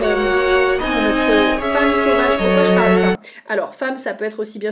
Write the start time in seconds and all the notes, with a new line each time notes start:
0.00 A#3 F#4 C#5 F#5
0.78 C4 D#4 D#5 G#5
1.57 C#4 G#4 C#5 E5
2.38 F#3 A4 D#5
2.77 E5
2.97 F#5